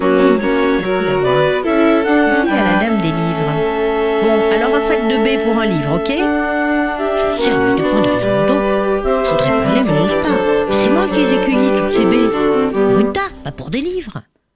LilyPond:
<<
  \new Staff \with { instrumentName = "clarinet" } { \time 4/4 \tempo 4 = 146 fis'4 cis''2 d''4 | e''4 fis''4 g''4 e''4~ | e''1~ | e''2. fis''4~ |
fis''4 e''4 fis''4 d''4~ | d''2 e''2 | d''4 c''4 b'4 c''4 | b'4 a'2 g'4 | }
  \new Staff \with { instrumentName = "violin" } { \time 4/4 cis'4 fis'4 ais'4 b'4 | a'2 b'4 a'4~ | a'1~ | a'1~ |
a'4 g'4 fis'2 | b'2 c''4. b'8 | a'8 g'8 a'4 g'4 a'4 | g'2 fis'4 g'4 | }
  \new Staff \with { instrumentName = "viola" } { \time 4/4 ais4 cis'4 fis'2 | e'4 d'8 cis'8 d'4 cis'4~ | cis'1~ | cis'2. d'4~ |
d'2 cis'4 d'4 | g'2. c'4 | d'1~ | d'4 e'4 d'8 c'8 b4 | }
  \new Staff \with { instrumentName = "bassoon" } { \time 4/4 fis4 ais4 fis4 b4 | cis'4 d'4 g4 a4~ | a1~ | a2. d'4~ |
d'2 ais4 b4 | g2 c'8 b8 a8 g8 | fis8 e8 fis8 d8 g4 fis4 | g4 c4 d4 g4 | }
>>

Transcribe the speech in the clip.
et il s'éclaircit la voix. Il dit à la dame des livres Bon, alors un sac de baies pour un livre, ok? Je serre mes deux poings derrière mon dos. Je voudrais parler, mais j'ose pas. Ben, c'est moi qui ai accueilli toutes ces baies. Pour une tarte, pas pour des livres.